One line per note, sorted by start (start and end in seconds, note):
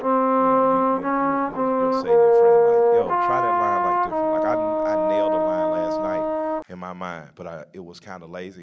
0.00 1.00 C4
1.00 1.51 C#4
1.55 2.04 C4
2.04 3.06 A#3
3.09 4.09 F4
4.09 6.62 D#4